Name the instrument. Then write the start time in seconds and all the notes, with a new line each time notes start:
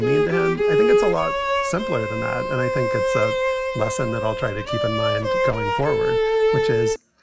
violin
0.00 G#4
0.30 G4
0.57 G#4
1.16 C#5
1.77 C5
4.66 D5
5.23 C5
5.53 A#4
5.85 A4